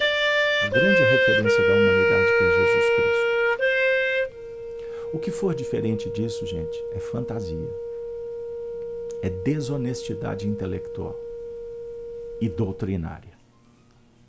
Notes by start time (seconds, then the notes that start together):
0.00 D5
0.71 C5
1.44 A#4
3.58 C5
4.27 A#4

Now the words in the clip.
a grande referência da humanidade que é Jesus Cristo. O que for diferente disso, gente, é fantasia. É desonestidade intelectual e doutrinária.